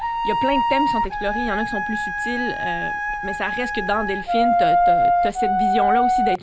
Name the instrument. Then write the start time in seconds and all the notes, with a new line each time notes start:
flute
0.00 A#5
1.09 G#5
4.25 F5
5.32 F#5